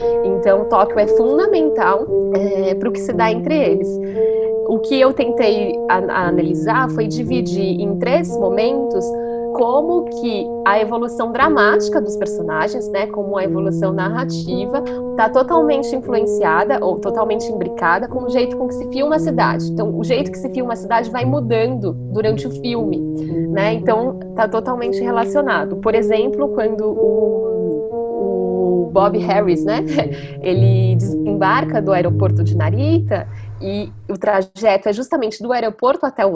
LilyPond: \new Staff \with { instrumentName = "tuba" } { \time 4/4 \tempo 4 = 58 ais4 a4 g4 f8 g8 | a4 ais4 dis4 f4 | ais2. gis4~ | gis4 e4 b4 ais8 gis8~ |
gis8 ais4 b4 e4 fis8~ | fis8 b,4 cis8 dis8 e8 fis4 | g4 gis4 a4 ais4 | f8 dis8 cis8 ais,8 dis4 gis,4 | }